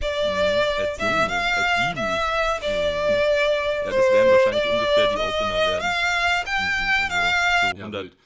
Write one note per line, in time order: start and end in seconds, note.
0.01 0.98 D5
0.99 1.28 E5
1.28 1.93 F5
1.95 2.60 E5
2.61 3.90 D5
3.90 4.52 C5
4.52 5.16 D5
5.16 5.79 D#5
5.79 6.44 F5
6.45 7.09 G5
7.09 7.72 F5